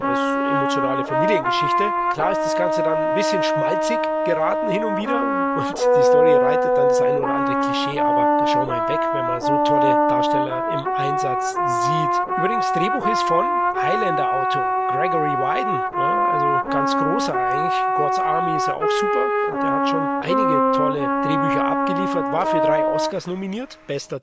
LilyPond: \new Staff \with { instrumentName = "trombone" } { \time 4/4 \tempo 4 = 83 cis'4. dis'8 f'4 dis'4~ | dis'2. cis'4 | b2 cis'4 d'4 | e'4 d'4. e'8 fis'4 |
f'4 fis'4 f'4 fis'4~ | fis'2 f'4 cis'4 | fis'2 gis'4 cis'4 | c'4 cis'2 dis'4 | }